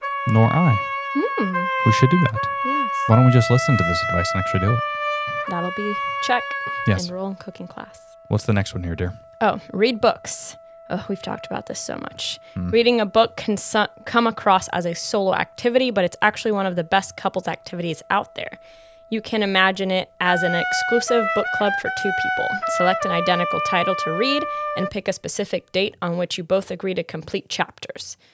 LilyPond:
\new Staff \with { instrumentName = "trumpet" } { \time 4/4 \tempo 4 = 77 cis''2 c''4 cis''4 | e''2 d''4 cis''4~ | cis''4 e''2.~ | e''1~ |
e''1~ | e''1~ | e''2 fis''4 e''8 fis''16 g''16 | fis''4 e''8 d''2~ d''8 | }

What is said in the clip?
Nor I. Hmm. We should do that. Yes. Why don't we just listen to this advice and actually do it? That'll be check. Yes. Enroll in cooking class. What's the next one here, dear? Oh, read books. Oh, we've talked about this so much. Hmm. Reading a book can su- come across as a solo activity, but it's actually one of the best couples activities out there. You can imagine it as an exclusive book club for two people. Select an identical title to read and pick a specific date on which you both agree to complete chapters.